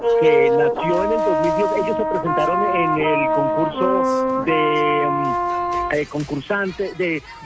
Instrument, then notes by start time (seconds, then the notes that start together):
trombone
0.00 A#3
0.80 D#4
2.25 F4
3.02 D#4
3.73 C4
4.46 F4